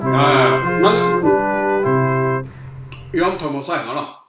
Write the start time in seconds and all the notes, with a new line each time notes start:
0.00 C3 E4 G4 C5
0.61 F3 F4 G#4
1.21 G3 D4 G4 B4
1.82 C3 E4 C5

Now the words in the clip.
Ja, ja, ja. Men mm, Jan Thomas Einar, da.